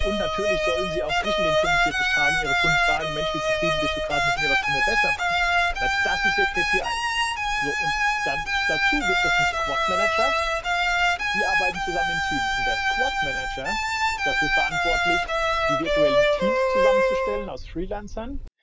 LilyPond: \new Staff \with { instrumentName = "violin" } { \time 4/4 \tempo 4 = 110 dis''2 f''16 dis''8. f''8 fis''8~ | fis''8 f''4 dis''2 f''8 | g''8 gis''4 f''4 g''4. | gis''8 ais''4 gis''2 g''8~ |
g''8 f''4 e''2 f''8~ | f''8 gis''4 g''2~ g''8~ | g''4 a''4 g''4 f''4 | e''4 d''4 c''2 | }